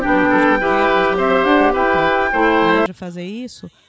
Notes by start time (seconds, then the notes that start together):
0.00 B3 D4 G4 G5
0.30 A4
0.60 E4 G4 B4
1.17 C4 C5 E5
1.44 D4 F#5
1.72 E4 B4 G5
2.32 A3 E4 C5
2.75 E5